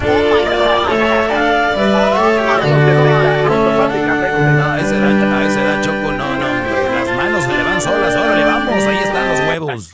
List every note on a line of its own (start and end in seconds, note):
0.00 0.43 D4
0.00 0.87 F4
0.00 0.44 A4
0.00 0.89 D5
0.43 0.86 A#3
0.43 0.87 D5
0.87 1.29 A3
0.87 1.75 A4
0.87 1.28 C#5
0.87 1.33 E5
1.28 1.73 D4
1.28 2.15 D5
1.28 1.76 F5
1.73 2.16 G3
1.73 2.16 B4
1.73 2.62 E5
2.16 2.60 A3
2.16 2.38 A4
2.16 2.60 C#5
2.38 2.59 G4
2.59 3.46 D3
2.59 3.46 F#4
2.59 4.77 A4
2.59 3.47 D5
3.46 3.90 A3
3.46 3.90 C#4
3.46 3.89 E5
3.89 4.33 D4
3.89 6.19 D4
3.89 4.75 F#5
4.36 4.78 D3
4.75 6.19 G3
4.75 6.19 B4
4.75 7.03 G5
6.19 6.40 C4
6.19 6.41 E4
6.19 7.49 C5
6.41 6.62 D4
6.41 6.64 F4
6.65 6.82 E4
6.65 6.86 G4
6.82 7.03 C4
6.82 7.06 E4
7.06 7.82 F4
7.06 7.48 F4
7.06 7.82 A5
7.48 7.81 D4
7.48 9.12 D5
7.82 8.27 A#3
7.82 8.69 D4
7.82 8.70 G5
8.27 8.67 A3
8.67 9.11 G3
8.67 9.55 G4
8.67 9.13 A#5
9.12 9.55 C4
9.12 9.55 D#5
9.12 9.55 A5